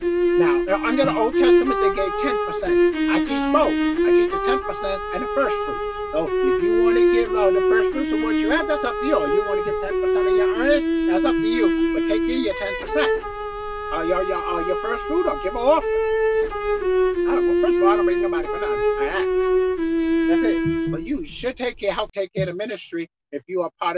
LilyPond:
\new Staff \with { instrumentName = "viola" } { \time 4/4 \tempo 4 = 91 f'4 dis'4 f'8 g'8 gis'4 | f'8 dis'8 cis'8 dis'8 f'8 g'8 gis'4~ | gis'4. fis'8 f'4 fis'4 | dis'4 gis'2 fis'4 |
e'2. b'8 a'8 | gis'1 | a'4 gis'8 fis'8 f'2 | gis'4 fis'4 e'2 | }